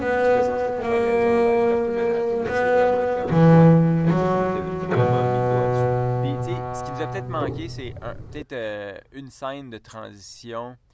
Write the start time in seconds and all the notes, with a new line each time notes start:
0.00 B3
0.83 A#3
2.47 B3
3.30 E3
4.10 F#3
4.95 B2